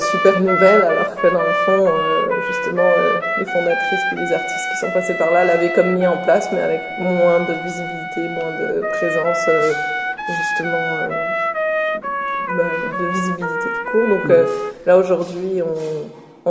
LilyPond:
\new Staff \with { instrumentName = "trumpet" } { \time 4/4 \tempo 4 = 130 d''4 e''4 d''8 cis''8 d''4 | cis''4 b'4 d''4 e''8 fis''8 | g''4 fis''4. e''4.~ | e''4 fis''2.~ |
fis''2. dis''4 | e''4 fis''4 gis''4 fis''4 | e''4 dis''4 cis''4 b'4 | cis''4 ais'4 b'4 gis'4 | }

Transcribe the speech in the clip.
super nouvelles, alors que dans le fond, euh, justement, euh, les fondatrices puis les artistes qui sont passés par là l'avaient comme mis en place, mais avec moins de visibilité, moins de présence, justement, bah, de visibilité tout court. Donc mm. là, aujourd'hui, on,